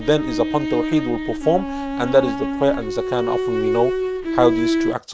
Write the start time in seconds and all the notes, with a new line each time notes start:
0.00 D#4
1.40 C#4
2.81 F#4
4.24 E4